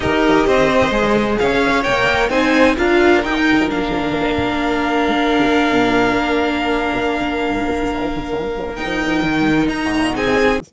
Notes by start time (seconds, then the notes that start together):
0.00 D#4 G4 A#4 D#5
0.46 C4 C5
0.90 G#3 G#4
1.38 C#4 C#5 F5
1.83 A#3 A#4 G5
2.29 C4 D#4 C5 G#5
2.77 D4 F4 A#4 F5
3.23 D#4 G5
3.68 A#3 D4 F5
8.75 D#4 G5
9.22 D#3
9.68 D#4 A#5
10.14 C4 G#4 G#5